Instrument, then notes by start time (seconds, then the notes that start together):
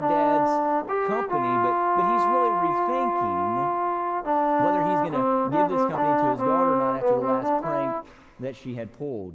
trombone
0.00 D4
0.88 G4
1.29 F4
4.24 D4
5.11 C4
5.50 D4
5.70 C4
5.96 D4
6.37 C4
6.99 B3
7.20 C4
7.42 D4
7.62 E4